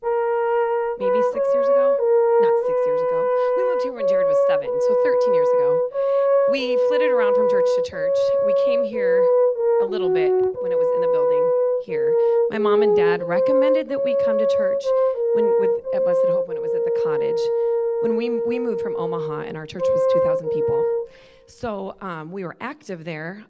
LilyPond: \new Staff \with { instrumentName = "horn" } { \time 4/4 \tempo 4 = 91 ais'4. b'8 cis''4 ais'4 | b'2 cis''4 b'4~ | b'4 cis''4 b'2 | cis''4. b'4 ais'8 fis'4 |
b'2 ais'4 gis'4 | c''4 cis''4. c''8 ais'4 | c''4 ais'2.~ | ais'2 c''4 ais'4 | }